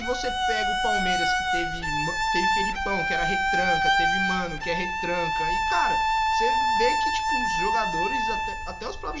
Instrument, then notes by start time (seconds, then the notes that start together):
violin
0.00 F#5
1.81 A5
2.75 G5
4.60 A5